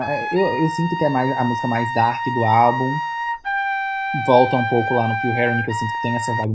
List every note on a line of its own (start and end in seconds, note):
0.00 0.36 G#5
0.36 3.39 A#5
3.44 5.69 G5
5.69 6.44 A#5